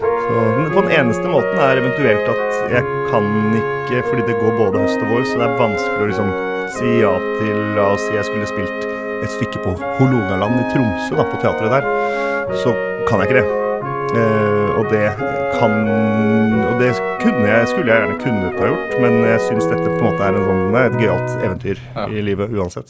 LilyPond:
<<
  \new Staff \with { instrumentName = "trumpet" } { \time 4/4 \tempo 4 = 89 cis''2 dis''2 | cis''2. dis''4 | f''4 fis''4 dis''2~ | dis''2~ dis''8 f''8 fis''8 gis''8~ |
gis''8 fis''4 f''4 dis''4.~ | dis''8 cis''4. dis''8 f''4 fis''8~ | fis''4 e''8 dis''4 e''8 fis''8 dis''8~ | dis''4 cis''4.~ cis''16 b'4~ b'16 | }
  \new Staff \with { instrumentName = "horn" } { \time 4/4 ais'8 c''8 cis''2 c''4 | gis'2 ais'4. gis'8~ | gis'4 ais'4 gis'2~ | gis'1~ |
gis'8 ais'8 c''8 cis''4.~ cis''16 ais'16 c''8~ | c''8 gis'2 cis''4.~ | cis''8 b'8 ais'8 b'4 gis'8 fis'4 | gis'2 fis'2 | }
  \new Staff \with { instrumentName = "trombone" } { \time 4/4 f'4 gis'4 ais'4 gis'8 fis'8 | f'2. dis'4 | cis'8 c'8 cis'4 c'2~ | c'2~ c'8 cis'4 dis'8~ |
dis'8 cis'8 dis'8 f'8 cis'8 ais'4 gis'8 | fis'8 f'4. fis'8 gis'4 cis'8~ | cis'8 fis'2 e'8 dis'8 cis'8 | b2 ais4 dis'4 | }
  \new Staff \with { instrumentName = "tuba" } { \time 4/4 ais4 f4 fis4 gis4 | cis2 ais4 c'4 | cis'4 fis4 gis2~ | gis2~ gis8 cis'4 c'8~ |
c'8 ais4 gis4 fis4 gis8~ | gis8 cis2 cis'8 b8 ais8 | gis8 fis4 b2 ais8 | gis8 fis8 e4 fis4 b,4 | }
>>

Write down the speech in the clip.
Så på den eneste måten er eventuelt at jeg kan ikke, fordi det går både høst og vår, så det er vanskelig å liksom si ja til La oss si jeg skulle spilt et stykke på Hålogaland i Tromsø, da, på teatret der. Så kan jeg ikke det. Eh, og det kan Og det kunne jeg, skulle jeg gjerne kunnet ha gjort, men jeg syns dette på en måte er en sånn, et gøyalt eventyr Ja. i livet uansett.